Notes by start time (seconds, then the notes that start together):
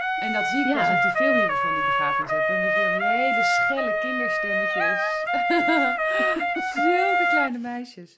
0.00 F#5
0.76 F5
1.15 D#5
1.48 C#5
2.28 D#5
2.99 F5
3.76 D#5
5.26 F5
5.98 D#5
6.39 F5
6.55 F#5
6.76 F5